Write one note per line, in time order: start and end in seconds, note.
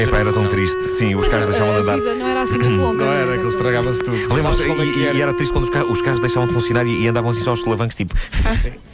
0.00 1.11 F#4
1.13 2.20 G#4
2.20 4.42 F#4
4.46 7.80 F4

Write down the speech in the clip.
Epá, era tão triste. Sim, os Mas carros a, deixavam de a andar. vida não era assim muito longa. Não né? era, aquilo estragava-se tudo. Lembras Sabes qual é e, era? e era triste quando os carros, os carros deixavam de funcionar e, e andavam assim só aos solavancos, tipo.